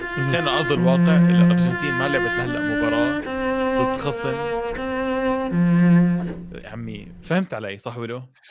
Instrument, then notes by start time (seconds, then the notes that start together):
cello
0.00 F4
0.76 F3
1.70 F4
2.45 D4
3.25 C4
3.99 A#3
4.76 C4
5.51 F3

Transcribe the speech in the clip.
خلينا على أرض الواقع الأرجنتين ما لعبت لهلأ مباراة ضد خصم عمي فهمت علي صح ولو؟